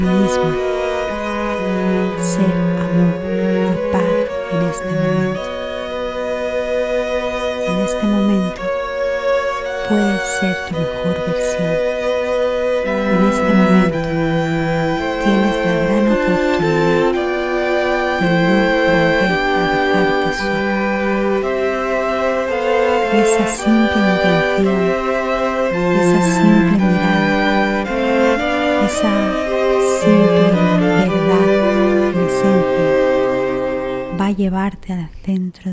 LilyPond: <<
  \new Staff \with { instrumentName = "violin" } { \time 4/4 \tempo 4 = 56 dis''2 cis''2~ | cis''4 dis''2. | cis''4 fis''4 dis''2 | e''4 g''2 a''4 |
g''1 | e''4 f''4 g''4 e''4 | a''4 g''4 f''4 dis''4 | d''8 dis''16 f''16 d''4 c''2 | }
  \new Staff \with { instrumentName = "violin" } { \time 4/4 b'2. ais'8 b'8 | cis''4. b'2~ b'8 | cis''2 b'2~ | b'2 c''4. a'8 |
d''4 c''4 g'4 b'4 | c''2 d''4 c''4~ | c''4 b'4 c''8 d''4 c''8~ | c''8 b'16 a'16 b'4 g'2 | }
  \new Staff \with { instrumentName = "viola" } { \time 4/4 fis'4 gis'2. | fis'1~ | fis'1 | b4 e'2 f'4~ |
f'4 e'4 d'4 g'4~ | g'4 a'4 g'2 | f'8 e'8 d'4 c'8 d'8 dis'8 g'8 | gis'8 d'8 g'8 f'8 dis'2 | }
  \new Staff \with { instrumentName = "cello" } { \time 4/4 b8 ais8 gis8 fis8 f4 fis8 gis8 | ais8 fis8 b2. | ais2 b2 | g8 fis8 e4 a4 d'8 c'8 |
b4 a4 b4 g4 | c'4 b8 a8 b4 c'4 | f4 g4 a8 b8 c'4 | f4 g4 c2 | }
>>